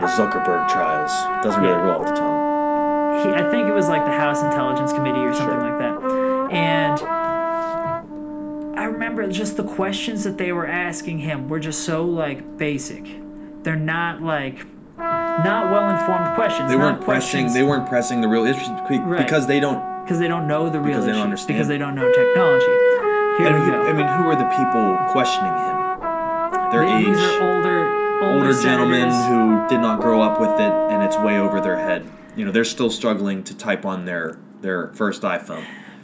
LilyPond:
\new Staff \with { instrumentName = "trombone" } { \time 4/4 \tempo 4 = 60 fis'4. e'8 d'2~ | d'2 c'8 d'8 e'4 | d'1~ | d'2. e'4~ |
e'4 fis'2.~ | fis'2 b'4 gis'4 | fis'2 e'8 fis'8 gis'4~ | gis'4 fis'8 e'8 dis'2 | }